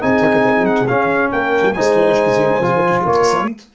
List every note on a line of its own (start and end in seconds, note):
0.00 0.88 C4
0.00 0.86 D#4
0.00 1.30 G#4
0.00 0.65 G#5
0.65 0.87 F#5
0.87 1.75 C#4
0.87 1.32 C#4
0.87 1.30 F5
1.31 1.75 A#3
1.31 1.75 A#4
1.31 1.73 G5
1.73 2.59 G#3
1.73 2.62 D#4
1.73 3.05 C5
1.73 3.02 G#5
2.59 3.02 F3
2.59 3.48 F4
3.04 3.48 A#3
3.04 3.48 A#4
3.04 3.48 C#5